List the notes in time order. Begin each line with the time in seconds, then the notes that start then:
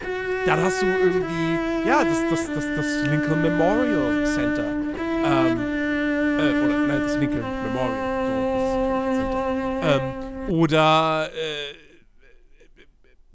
0.03 F#4
1.21 E4
2.46 D4
4.97 E4
5.56 D4
7.41 C4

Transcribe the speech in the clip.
dann hast du irgendwie, ja, das, das, das, das Lincoln Memorial Center. Ähm, äh, oder, nein, das Lincoln Memorial. So, ist kein Center. Ähm, oder, äh,